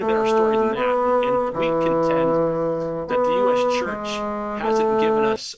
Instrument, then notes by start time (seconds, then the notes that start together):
bassoon
0.00 A3
0.75 B3
1.53 E3
3.07 B3
3.85 G#3
4.61 A3